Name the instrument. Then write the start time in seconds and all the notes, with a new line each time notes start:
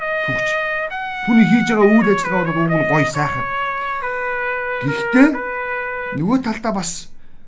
trumpet
0.00 D#5
0.90 F#5
1.80 D#5
2.02 C#5
2.24 B4
2.45 C#5
2.68 D#5
3.13 C#5
4.01 B4
4.87 A#4
5.33 B4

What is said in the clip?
түүхч. Түүний хийж байгаа үйл ажиллагаа бол уг нь гоё сайхан. Гэхдээ нөгөө талдаа бас